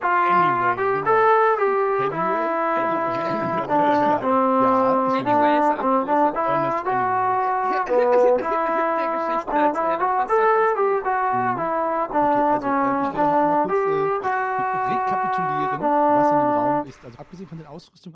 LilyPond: \new Staff \with { instrumentName = "trombone" } { \time 4/4 \tempo 4 = 114 f'4. g'8 a'4 g'4 | e'2. d'4 | c'2 d'4 c'8 d'8 | e'4 fis'2 b4 |
e'2 d'8 e'8 fis'8 a'8~ | a'8 g'8 fis'4 e'4 d'4 | cis'4 d'4 g'4 fis'4~ | fis'2 d'2 | }